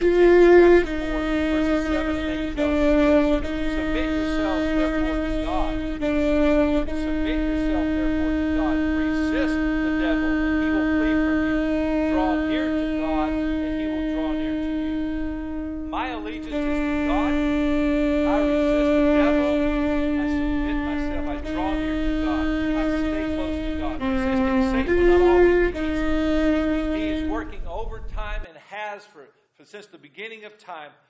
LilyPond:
\new Staff \with { instrumentName = "viola" } { \time 4/4 \tempo 4 = 70 f'4 dis'2 d'4 | dis'2. d'4 | dis'1~ | dis'1~ |
dis'2.~ dis'16 d'8.~ | d'1~ | d'4 dis'2. | c'4 f'4 dis'2 | }